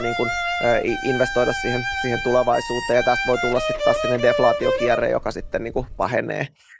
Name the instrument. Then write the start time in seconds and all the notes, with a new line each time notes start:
violin
0.00 F5
0.87 G5
2.52 A#5
2.94 G5
3.33 F5
3.56 D#5
3.79 D5
3.95 D#5
4.18 D5
4.61 C5
4.78 D5
4.90 D#5